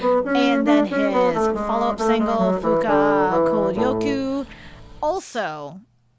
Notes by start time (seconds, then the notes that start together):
0.00 B3
0.25 C#4
0.64 D4
0.90 C#4
1.11 B3
1.33 A3
1.53 G#3
1.98 A3
2.18 G#3
2.38 F#3
2.62 E3
2.86 D3
3.29 E3
3.75 A2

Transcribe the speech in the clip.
And then his follow-up single, Fuka Koryoku, also